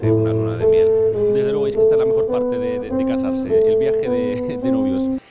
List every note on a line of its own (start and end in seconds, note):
0.01 0.59 A2
0.60 1.13 A3
1.13 1.71 G#3
1.75 2.28 A3
2.28 2.85 B3
2.90 3.47 C4
3.48 4.05 A3
4.05 4.62 B3
4.62 5.18 C4